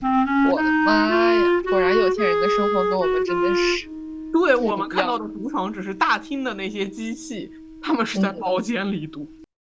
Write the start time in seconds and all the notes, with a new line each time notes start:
0.02 C4
0.25 C#4
0.54 D#4
1.08 F4
1.63 F#4
2.15 G#4
2.99 F#4
3.25 F4
3.78 D#4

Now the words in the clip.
我的妈呀！果然有钱人的生活跟我们真的是。对我们看到的赌场只是大厅的那些机器，他们是在包间里赌。